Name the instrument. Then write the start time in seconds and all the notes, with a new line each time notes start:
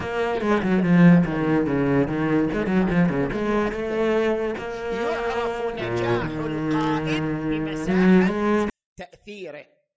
cello
0.00 A#3
0.41 G#3
0.62 F#3
0.83 F3
1.25 D#3
1.66 C#3
2.07 D#3
2.52 G#3
2.66 F#3
2.90 F3
3.09 C#3
3.32 G#3
3.72 A3
4.57 A#3
5.79 A#2
6.21 D#3
7.86 F#3
8.27 G#3